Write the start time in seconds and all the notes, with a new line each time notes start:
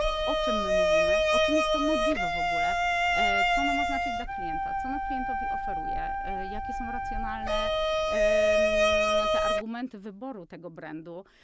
0.00 D#5
2.16 F5
4.26 G5
7.47 D#5